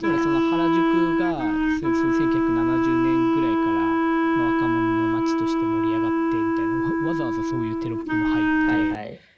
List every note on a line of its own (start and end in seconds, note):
0.00 1.34 E4
1.35 1.80 D#4
1.80 8.06 E4
8.06 8.95 D#4